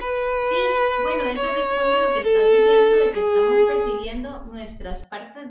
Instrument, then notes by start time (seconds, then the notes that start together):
violin
0.00 B4
1.36 C#5
2.23 A4
3.14 G#4